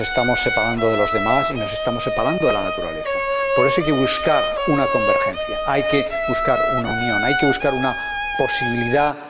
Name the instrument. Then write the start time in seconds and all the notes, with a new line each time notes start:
violin
0.00 F#5
0.77 E5
1.55 D#5
3.05 C#5
3.80 D#5
4.56 C#5
5.33 D#5
6.10 E5
6.84 F#5
7.59 G#5